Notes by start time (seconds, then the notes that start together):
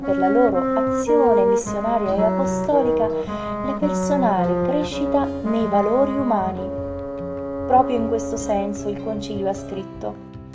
0.00 C#4
0.52 C4
1.06 A#3
1.65 G#3
2.15 F#3
2.69 D#3
3.26 G#3
3.80 F#3
4.35 F3
4.89 C#3
5.43 G#3
6.55 C#3